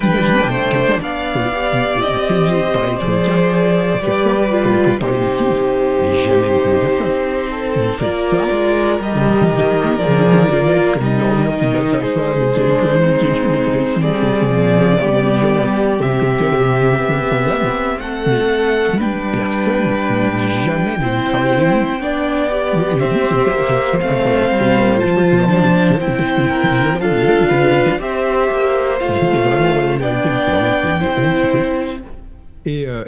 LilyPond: <<
  \new Staff \with { instrumentName = "violin" } { \time 4/4 \tempo 4 = 60 g''4 f''4 dis''4 d''4~ | d''4 c''2. | d''4 dis''4 d''4 dis''4 | c''2 d''2 |
e''2 fis''4 g''4~ | g''2. e''4 | f''4 a''4 g''4 f''4 | e''4 f''4 g''2 | }
  \new Staff \with { instrumentName = "violin" } { \time 4/4 b'8 c''8 d''4. c''4. | b'4 g'2~ g'8 a'8 | ais'1 | gis'4 dis'4 gis'4 g'4~ |
g'2 a'4 b'4~ | b'4 c''4 d''4 c''4~ | c''2~ c''8 ais'8 a'8 b'8 | c''2 d''4 c''4 | }
  \new Staff \with { instrumentName = "viola" } { \time 4/4 d'4. g'4. gis'4 | g'8 f'8 dis'2. | f'4 g'4 gis'8 f'8 dis'4~ | dis'8 d'8 c'2 b4 |
c'2. d'4~ | d'4 e'4 d'8 g'4. | c'4 f'8 d'8 e'4 f'4 | g'4 f'4 d'4 e'4 | }
  \new Staff \with { instrumentName = "cello" } { \time 4/4 g8 a8 b4 c'4 f4 | g4 c2 c'4 | ais8 gis8 g8 dis8 f8 ais8 g8 dis8 | gis2 g8 f8 g4 |
c4 b4 a4 g4~ | g4 c'4 b4 c'8 ais8 | a8 g8 f4 c'4 d'4 | c'8 ais8 a4 b4 c'4 | }
>>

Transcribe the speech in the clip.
imaginez quelqu'un qui est payé par Electronic Arts pour faire ça, pour parler des Sims, mais jamais vous pouvez faire ça. Vous faites ça vous, dépeignez le mec comme une ordure qui bat sa femme et qui est alcoolique et qui est dépressif et qui vole l'argent des gens dans des cocktails avec des businessmen sans âme. Mais plus personne, jamais ne vous travaille avec vous. Donc, et je trouve ce, truc incroyable. Et euh, je crois que c'est vraiment le test le plus violent. Mais là, c'était mérité. C'était vraiment, vraiment mérité parce que vraiment, c'est une honte ce truc. Euh,